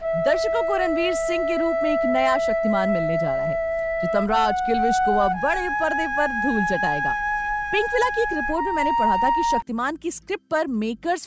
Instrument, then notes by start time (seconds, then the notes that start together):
flute
0.00 E5
4.27 F#5
5.33 G#5
8.55 A#5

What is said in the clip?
दर्शकों को रणवीर सिंह के रूप में एक नया शक्तिमान मिलने जा रहा है, जो तमराज, किलविश को अब बड़े पर्दे पर धूल चटाएगा। पिंक विला की एक रिपोर्ट में मैंने पढ़ा था कि शक्तिमान की स्क्रिप्ट पर मेकर्स